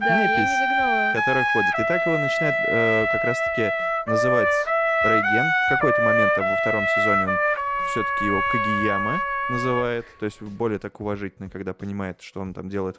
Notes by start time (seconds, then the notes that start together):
0.00 G5
1.16 G#5
1.73 E5
4.06 D5
4.65 E5
5.23 F#5
5.80 D5
6.39 E5
7.26 D5
7.56 C#5